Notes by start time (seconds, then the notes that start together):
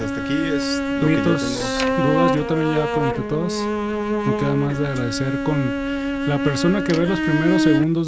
0.00 C#4
1.60 C4
2.37 A#3
3.14 G#3
4.71 C#4
7.04 D#4